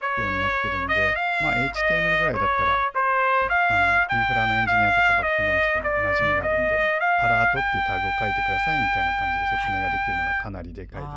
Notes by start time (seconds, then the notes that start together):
0.01 C#5
0.87 D#5
1.15 F5
1.74 D#5
2.34 C#5
2.94 C5
3.49 F5
4.08 G5
4.66 F5
5.23 D#5
5.83 D5
6.42 D#5
7.00 F5
7.56 G5